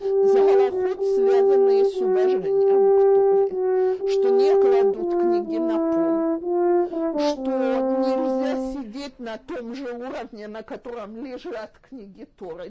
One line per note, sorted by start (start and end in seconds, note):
0.00 0.71 G4
0.71 0.95 F#4
0.97 1.93 G4
1.93 2.41 F#4
2.41 3.49 G4
3.49 3.98 F#4
3.99 4.96 G4
4.97 5.44 F4
5.44 6.40 E4
6.41 6.90 F4
6.90 7.13 E4
7.13 7.35 D4
7.35 8.80 C4